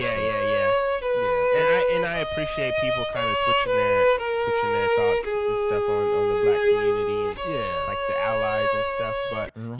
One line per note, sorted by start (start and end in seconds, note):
0.00 1.01 C#5
1.01 2.07 B4
2.12 3.15 D#5
3.15 3.66 C#5
3.66 4.18 B4
4.18 5.23 A#4
5.24 7.34 G#4
7.36 9.47 C#5